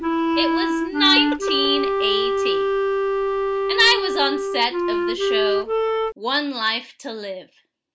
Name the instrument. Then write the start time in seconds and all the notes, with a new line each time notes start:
clarinet
0.00 E4
0.90 D4
1.38 G4
4.70 F4
5.16 G4
5.65 A4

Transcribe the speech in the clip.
It was 1980. And I was on set of the show One Life to Live.